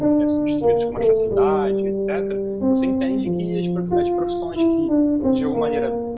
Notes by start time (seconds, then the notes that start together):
0.00 D4
0.61 A#3
0.98 A3
1.31 G3
2.60 C4
3.25 F3
3.91 F4
4.55 E4
4.88 D4
5.23 C4
5.53 A#3